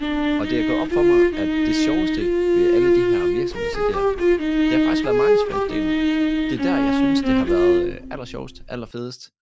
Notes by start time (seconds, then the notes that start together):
0.00 D4
0.44 D#4
0.91 F4
1.32 D#4
2.19 F4
3.55 A#4
3.74 G#4
3.93 G4
4.19 F4
4.38 D#4
5.04 G#4
5.51 G4
5.68 D#4
6.58 C#4
7.23 C4
7.47 F4